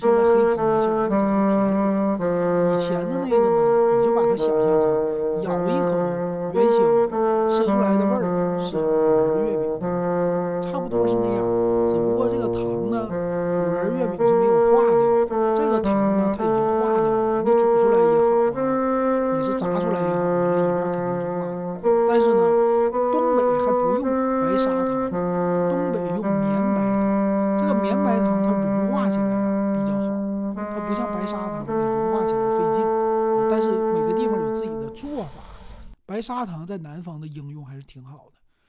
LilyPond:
\new Staff \with { instrumentName = "bassoon" } { \time 4/4 \tempo 4 = 55 ais8 a8 g4 f4 ais4 | dis4 f4 ais8 a8 g8 f8 | dis4 f4 ais,2 | f4 ais4 a8 g8 a4 |
ais4 c'4 f2 | ais4 b4 c'4 f4 | g1 | gis4 a2. | }